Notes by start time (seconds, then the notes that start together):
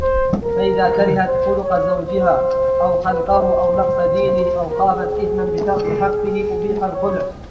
0.00 C5
0.42 A#4
1.25 C5
1.61 C#5
2.05 C5
3.07 B4
3.26 C5
4.68 A#4
4.90 G#4
6.91 C#5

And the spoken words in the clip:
فإذا كرهت خلق زوجها أو خلقه أو نقص دينه أو خافت إثما بترك حقه أبيح الخلع